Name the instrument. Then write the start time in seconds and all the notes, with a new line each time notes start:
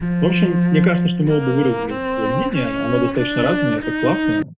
cello
0.00 F3
1.29 A#3
1.89 C4
2.53 C#4
3.17 D4
3.81 D#4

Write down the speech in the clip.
В общем, мне кажется, что мы оба выразили свое мнение. Оно достаточно разное, это классно.